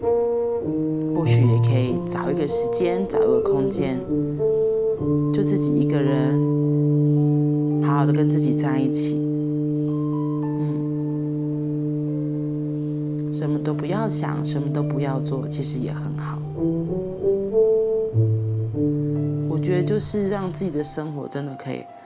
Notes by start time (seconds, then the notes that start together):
0.01 A#3
0.63 D#3
1.24 A#2
1.89 F3
2.48 A#3
3.12 A3
3.42 G3
3.76 F#3
4.07 D3
4.37 A3
4.99 D3
16.56 E3
16.89 F#3
17.22 G3
17.51 A3
18.12 A2
18.73 D3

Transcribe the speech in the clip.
或许也可以找一个时间，找一个空间，就自己一个人，好好的跟自己在一起。嗯，什么都不要想，什么都不要做，其实也很好。我觉得就是让自己的生活真的可以